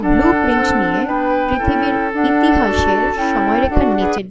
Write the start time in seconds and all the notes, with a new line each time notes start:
0.00 D4 A4 F#5
0.55 C4
1.06 B3 B4 G5
1.58 C#4 E4 A4
2.12 D4 F#5
2.65 F#4 A5
3.14 C#4 E4 G5
3.69 D4 F#4 F#5
3.98 G#4 B4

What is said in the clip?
ব্লু প্রিন্ট নিয়ে পৃথিবীর ইতিহাসের সময়রেখার নিচের